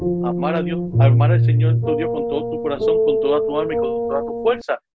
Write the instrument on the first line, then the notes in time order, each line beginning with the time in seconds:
tuba
0.00 F3
0.93 A#2
1.83 A#3
2.78 A3
3.70 A#3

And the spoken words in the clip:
amar a Dios, amar al Señor tu Dios con todo tu corazón, con toda tu alma y con toda tu fuerza